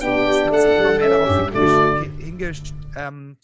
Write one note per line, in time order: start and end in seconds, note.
0.00 0.50 B3
0.00 1.01 D4
0.00 0.52 G4
0.00 0.50 G5
0.50 0.75 A3
0.50 1.25 A4
0.50 1.00 F#5
0.79 0.99 G3
0.99 1.24 A3
0.99 1.51 C#4
0.99 1.50 E5
1.25 1.52 G2
1.25 1.50 G4
1.51 2.04 D3
1.51 2.01 A3
1.51 2.04 F#4
1.51 2.04 D5